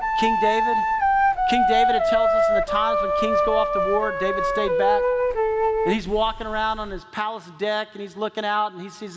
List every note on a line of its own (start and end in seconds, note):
0.00 1.00 A5
1.00 1.33 G5
1.35 1.98 F#5
1.98 2.65 E5
2.67 4.00 D5
4.00 4.66 C#5
4.66 5.33 B4
5.34 6.01 A4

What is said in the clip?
King David? King David, it tells us in the times when kings go off to war, David stayed back. And he's walking around on his palace deck and he's looking out and he sees